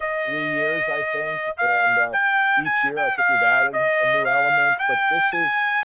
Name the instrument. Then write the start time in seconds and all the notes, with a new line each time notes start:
trumpet
0.00 D#5
1.57 F5
2.12 G5
2.64 G#5
2.95 G5
3.17 F5
3.73 D#5
4.24 F5
4.79 G5
5.32 G#5